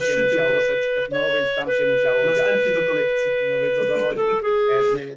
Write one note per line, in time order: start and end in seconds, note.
0.00 1.10 B4
1.11 1.66 C#5
1.66 4.16 B4
4.16 4.41 A4
4.41 4.97 G#4